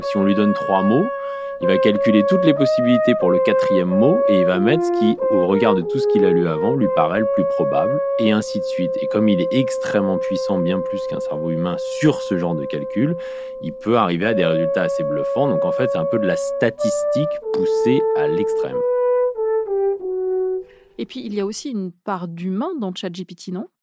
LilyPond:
\new Staff \with { instrumentName = "horn" } { \time 4/4 \tempo 4 = 93 cis''2~ cis''8 c''8 cis''4 | dis''4 c''4 cis''4 f'4 | c''8 ais'8 gis'4 ais'8 c''8 cis''4~ | cis''4 c''2.~ |
c''1~ | c''2 cis''2~ | cis''2 d''4 a'4~ | a'4 b'4 a'8 g'8 fis'4 | }